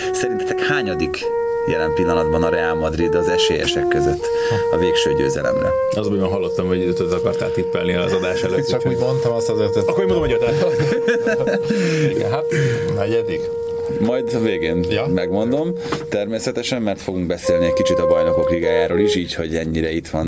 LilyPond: \new Staff \with { instrumentName = "horn" } { \time 4/4 \tempo 4 = 100 fis'2 ais'2~ | ais'4 a'4 f'4 ais'4~ | ais'4 c''4 ais'2~ | ais'1~ |
ais'1~ | ais'1~ | ais'1~ | ais'4 c''2 ais'8 gis'8 | }